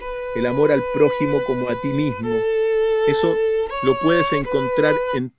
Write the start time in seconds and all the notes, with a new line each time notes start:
0.00 B4
2.22 A4
3.69 C#5
4.44 B4